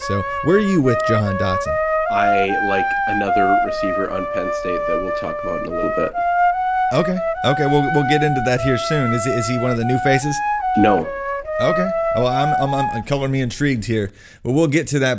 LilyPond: \new Staff \with { instrumentName = "flute" } { \time 4/4 \tempo 4 = 147 cis''2 dis''4 cis''4 | dis''4 f''4 g''2 | f''4 dis''4 d''2~ | d''2 dis''4 f''4 |
fis''4 dis''8 e''8 fis''2~ | fis''4 e''2. | fis''4 gis''4 fis''4 cis''4 | dis''4 e''4 fis''4 gis''4 | }